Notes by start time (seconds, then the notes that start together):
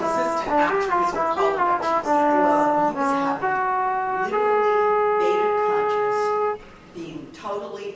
0.00 E4
0.49 D4
0.69 G4
0.90 F4
1.15 E4
1.36 G4
1.57 F4
1.81 E4
2.04 D4
2.94 C#4
3.41 F#4
4.32 G#4